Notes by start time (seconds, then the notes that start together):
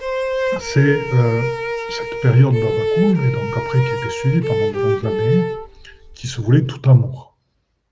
0.00 C5
0.59 A#4
2.52 A4
3.15 A#4
4.42 A4
4.74 G4
5.03 A4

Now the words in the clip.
C'est euh, cette période Babacool, et donc après qui a été suivie pendant de longues années, qui se voulait tout amour.